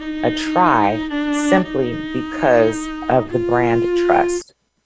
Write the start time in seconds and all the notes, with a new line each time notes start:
0.00 D#4
1.10 D4
1.63 D#4
3.30 F4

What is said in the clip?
a try simply because of the brand trust